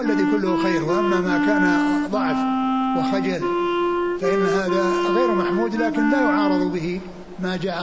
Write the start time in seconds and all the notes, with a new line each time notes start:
0.00 D4
0.41 E4
0.84 F4
1.24 D4
2.10 C4
3.38 F4
4.19 G4
4.65 F4
5.71 D#4
5.91 D4